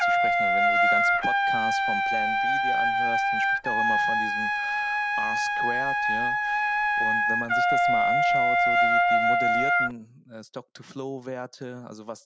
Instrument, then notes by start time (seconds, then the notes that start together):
trumpet
0.00 F5
1.21 G5
3.63 G#5
7.49 F5